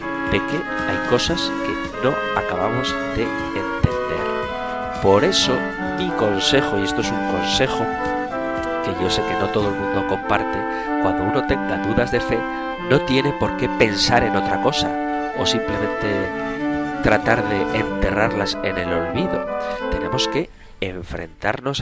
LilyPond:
<<
  \new Staff \with { instrumentName = "flute" } { \time 4/4 \tempo 4 = 94 cis''4 dis''4 cis''4 dis''4 | e''4 cis''4 dis''4 e''4~ | e''4 fis''2 g''4 | fis''4 e''4 fis''4 g''4~ |
g''4 fis''4 g''2 | a''2 g''4 fis''4 | e''2 fis''2 | b'4 e''4 d''4 c''4 | }
  \new Staff \with { instrumentName = "oboe" } { \time 4/4 gis'2~ gis'8 cis''8 c''4 | cis''4 gis'8 ais'8 b'2 | a'4. g'8 a'8 fis'8 b'4 | a'4 g'4 c''4 b'4 |
a'2 b'4 c''4~ | c''2 b'4 a'4~ | a'2. b'4~ | b'8 a'8 b'8 gis'8 a'8 b'4 a'8 | }
  \new Staff \with { instrumentName = "clarinet" } { \time 4/4 e'4 dis'4 e'4 gis'4~ | gis'4 e'4 fis'4 b4 | cis'4 d'2. | c'8 d'8 e'2 d'4 |
e'4 d'2 e'4 | f'8 e'8 d'2. | c'8 d'8 e'8 cis'8 d'2~ | d'4. c'4 b8 c'16 d'16 e'8 | }
  \new Staff \with { instrumentName = "bassoon" } { \time 4/4 cis'4 c'4 cis'4 gis4 | cis'2 b8 a8 gis4 | a8 g8 fis8 e8 d4 g4 | a8 b8 c'8 b8 a4 b4 |
c'4 d'4 g4 c'4 | f4 fis4 g4 d'4 | a8 b8 cis'8 a8 d'8 cis'8 b8 a8 | g8 fis8 gis8 e8 fis8 gis8 a4 | }
>>